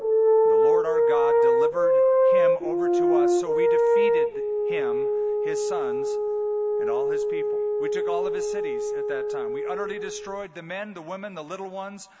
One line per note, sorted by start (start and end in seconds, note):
0.00 0.85 A4
0.85 1.72 A#4
1.72 2.59 C5
2.60 3.45 F4
3.45 4.31 A#4
4.31 10.40 G#4